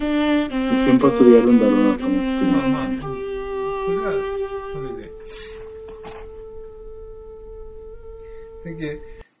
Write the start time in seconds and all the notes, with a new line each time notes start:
0.00 D4
0.50 C4
1.00 A#3
1.47 B3
2.00 C4
3.01 G4
5.00 A4